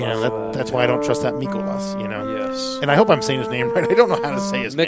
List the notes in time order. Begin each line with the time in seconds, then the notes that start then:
0.00 A2
0.73 D3
1.42 G3
2.13 C4
2.86 A3
3.56 A#3
4.28 G3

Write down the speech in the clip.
you know that, that. that's why I don't trust that Mikolas. You know, Yes. and I hope I'm saying his name right. I don't know how to say his name.